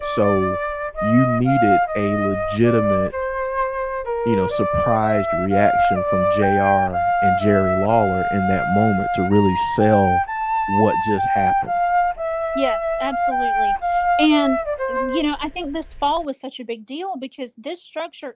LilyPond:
\new Staff \with { instrumentName = "flute" } { \time 4/4 \tempo 4 = 126 d''2 dis''4 f''4 | dis''4. d''4 c''4.~ | c''8 ais'4 d''4 e''4 f''8~ | f''8 d''4 g''4 f''4 e''8~ |
e''8 f''2. ais''8~ | ais''8 g''4 a''2 g''8~ | g''8 f''4 e''2 f''8 | g''4 f''4 e''8. d''16 c''4 | }